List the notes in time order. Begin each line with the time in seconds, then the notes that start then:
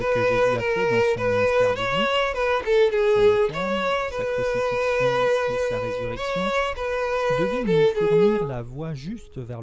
0.00 B4
0.58 A#4
1.17 B4
1.75 C#5
2.33 B4
2.65 A4
2.91 G#4
3.53 C#5
4.11 B4
6.16 C#5
6.76 B4
7.66 A4
7.95 G#4